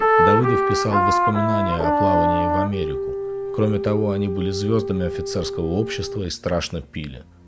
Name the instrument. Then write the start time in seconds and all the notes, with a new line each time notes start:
trombone
0.00 A4
0.43 G4
0.92 F4
1.34 E4
1.82 D4
2.69 G4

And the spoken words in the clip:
Давыдов писал воспоминания о плавании в Америку. Кроме того, они были звездами офицерского общества и страшно пили.